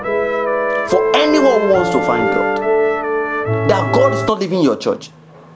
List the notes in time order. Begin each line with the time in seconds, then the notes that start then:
0.00 G#3 E4 B4 E5
0.45 D5
0.86 A3 A4 C5
1.29 G3
1.73 F3 D4 F5
2.19 G3
2.61 A3 E5
3.02 D5
3.44 A2 C#4 E5
3.85 G4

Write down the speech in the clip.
for anyone who wants to find God. That God is not living in your church.